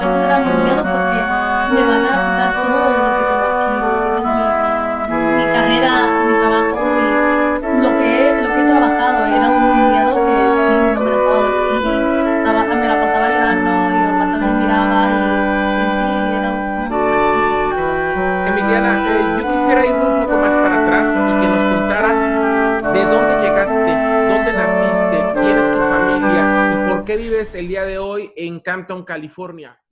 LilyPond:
<<
  \new Staff \with { instrumentName = "flute" } { \time 4/4 \tempo 4 = 71 fis'4 cis''2 d''4~ | d''4 e''2 cis''4 | d''4 e''4 fis''4 g''4 | fis''8 e''8 d''4 e''4 fis''4 |
a''4 g''2. | a''4 g''2 fis''8 e''8 | d''8 e''2~ e''8 d''4 | e''4 d''4 c''4 b'4 | }
  \new Staff \with { instrumentName = "oboe" } { \time 4/4 cis'4 fis'2.~ | fis'4 e'4 gis'4 a'4 | gis'4 a'2 b'4 | cis''4 b'4. a'4.~ |
a'4 b'2. | d''4 b'2. | fis'4 b'4 a'8 g'8 fis'4 | a'2 g'8 fis'8 g'4 | }
  \new Staff \with { instrumentName = "clarinet" } { \time 4/4 ais8 gis8 ais8 b8 cis'8 ais8 b4~ | b2 e'2 | d'4 e'4 d'2 | cis'4 fis'4 e'4 d'4~ |
d'1 | fis'2 e'4 d'8 cis'8 | d'2 cis'4 a4 | c'4 a4 d'2 | }
  \new Staff \with { instrumentName = "bassoon" } { \time 4/4 fis8 f8 fis8 gis8 ais8 fis8 b4~ | b8 a8 gis4 e4 a4 | b4 cis'4 d'4 b4 | ais4 b4 cis'4 d'4 |
fis4 g2. | d4 e8 fis8 g8 a8 b4~ | b8 a8 g4 a4 d4 | a4 fis4 d4 g4 | }
>>